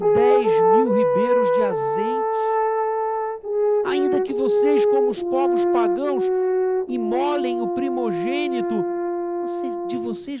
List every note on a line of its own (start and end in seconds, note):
0.00 0.43 G#4
0.43 0.85 A4
0.85 1.69 B4
1.69 3.41 A4
3.43 3.84 G#4
3.84 4.27 F#4
4.28 5.14 G#4
5.16 6.00 F4
6.00 6.86 F#4
6.88 10.31 F4